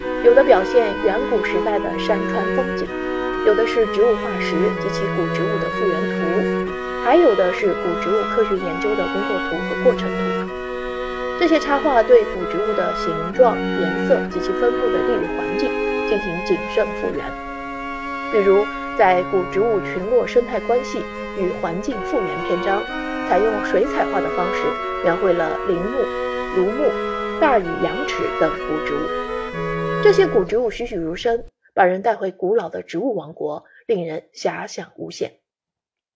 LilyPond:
<<
  \new Staff \with { instrumentName = "oboe" } { \time 4/4 \tempo 4 = 63 b'2 cis''4 dis''4~ | dis''4 cis''2 dis''4 | e''4 fis''4. e''8 dis''4~ | dis''4 e''4 fis''4 dis''4 |
gis''2 f''2~ | f''4 dis''2 fis''4~ | fis''4 e''2 dis''4 | e''4 fis''8 e''8 dis''4 cis''4 | }
  \new Staff \with { instrumentName = "viola" } { \time 4/4 fis'4 gis'4 ais'4 fis'4 | b'2 ais'4 b'4~ | b'4 cis''4 b'8 ais'8 b'4~ | b'2 ais'4 fis'4 |
gis'4 c''4 cis''2~ | cis''4 c''2 cis''4 | dis''4 cis''2 b'4~ | b'4 cis''4. b'4. | }
  \new Staff \with { instrumentName = "clarinet" } { \time 4/4 dis'4. e'4 fis'8 dis'4 | gis'2 fis'2 | gis'4 cis'4 fis'2~ | fis'4 gis'4 cis'4 dis'4~ |
dis'4 gis'2.~ | gis'2. fis'8 f'8 | dis'4 gis'4 fis'2 | gis'4 fis'4. gis'16 a'16 gis'4 | }
  \new Staff \with { instrumentName = "cello" } { \time 4/4 b8 ais8 gis4 fis4 b8 ais8 | gis8 fis8 e4 fis4 b8 ais8 | gis4 ais4 fis4 b4 | a4 gis4 fis4 b4 |
c'4 gis4 cis'2 | cis4 gis2 ais4 | c'4 cis'8 b8 ais4 b4 | gis4 ais4 b4 e4 | }
>>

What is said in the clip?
有的表现远古时代的山川风景，有的是植物化石及其古植物的复原图，还有的是古植物科学研究的工作图和过程图。这些插画对古植物的形状、颜色及其分布的地理环境。进行谨慎复原，比如在古植物群落生态关系与环境复原篇章，采用水彩画的方式描绘了林木、芦木、大禹羊齿等古植物。这些古植物栩栩如生，把人带回古老的植物王国，令人遐想无限。